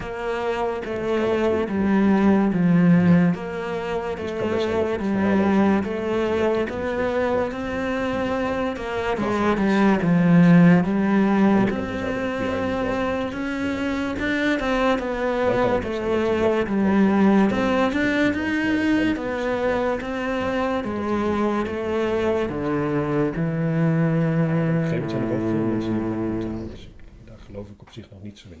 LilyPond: \new Staff \with { instrumentName = "cello" } { \time 4/4 \tempo 4 = 72 ais4 a4 g4 f4 | ais4 a4 g4 a4 | b4 c'4. ais8 gis8 g8 | f4 g4 c'2 |
cis'4 d'8 c'8 b4 a4 | g4 c'8 d'8 dis'4 b4 | c'4 gis4 a4 d4 | e2 a,2 | }